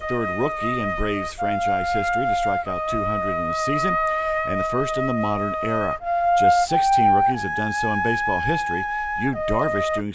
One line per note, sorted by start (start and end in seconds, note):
0.00 1.33 D#5
1.37 2.65 F5
2.65 5.98 D#5
5.99 6.66 F5
6.68 7.33 G5
7.33 9.33 G#5
9.33 10.00 D#5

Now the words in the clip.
third rookie in Braves franchise history to strike out 200 in a season and the first in the modern era. Just 16 rookies have done so in baseball history, Yu Darvish doing